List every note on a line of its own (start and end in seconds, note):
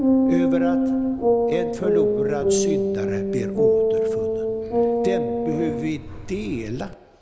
0.00 1.18 C4
1.20 1.79 A#3
1.80 2.39 G#3
2.40 3.55 G3
3.55 4.71 A3
4.71 5.88 A#3